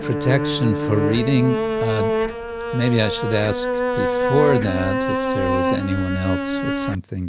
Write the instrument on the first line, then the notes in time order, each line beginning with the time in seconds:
cello
0.00 D3
1.16 A3
2.29 A#3
3.46 B3
4.64 C4
5.78 C#4